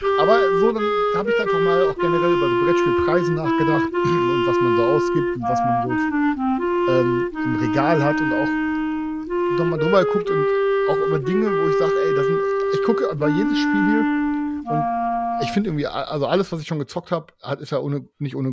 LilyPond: \new Staff \with { instrumentName = "clarinet" } { \time 4/4 \tempo 4 = 123 g'4. gis'4 ais'8 g'4 | f'2. e'4 | f'2. ais4 | dis'8 d'8 c'8 f'4. dis'4~ |
dis'2. f'4 | ais'8 gis'8 g'2 fis'8 g'8~ | g'2. d'4~ | d'2 ais2 | }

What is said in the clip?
Aber so, dann habe ich da einfach mal auch generell über so Brettspielpreise nachgedacht und was man so ausgibt und was man so ähm, im Regal hat und auch nochmal drüber geguckt und auch über Dinge, wo ich sage, ey, das sind, ich gucke über jedes Spiel hier und ich finde irgendwie, also alles, was ich schon gezockt habe, ist ja ohne, nicht ohne